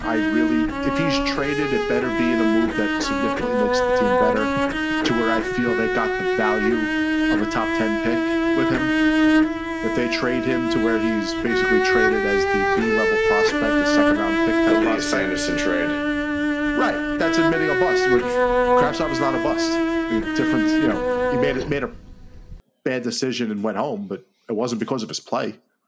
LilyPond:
\new Staff \with { instrumentName = "cello" } { \time 4/4 \tempo 4 = 89 dis'4 cis'4 gis'4 e'4 | dis'8 cis'8 b4. cis'8 dis'8 e'8 | fis'2 dis'4 e'4~ | e'4 dis'4 e'2~ |
e'4 fis'4 g'4 a'4 | d'4 e'4 d'2~ | d'4. e'8 fis'4 b4 | e'2 dis'4 b4 | }